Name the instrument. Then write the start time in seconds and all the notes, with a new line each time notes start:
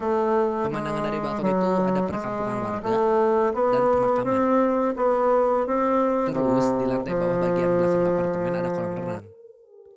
bassoon
0.00 A3
0.71 G#3
1.41 F#3
2.10 G#3
2.82 A3
3.54 B3
4.24 C4
4.96 B3
5.66 C4
6.32 C3
7.07 F3